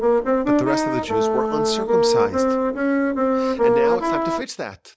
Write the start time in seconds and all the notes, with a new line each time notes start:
0.00 A#3
0.25 C4
0.44 D4
0.64 D#4
1.08 A3
1.86 A#3
2.32 C4
2.74 C#4
3.15 C4
3.57 A#3
4.00 E4